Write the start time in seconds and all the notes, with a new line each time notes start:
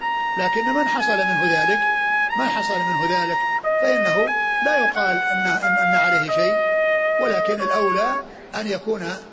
0.00 A#5
0.98 G#5
2.29 A#5
3.63 D#5
4.26 G#5
4.94 F#5
5.61 F5
6.27 D#5
7.59 C#5